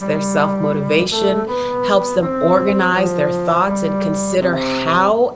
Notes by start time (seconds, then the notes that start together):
0.00 G3
1.10 A3
1.46 B3
2.20 C4
2.91 F3
3.67 G3
4.38 C3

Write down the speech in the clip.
their self-motivation, helps them organize their thoughts and consider how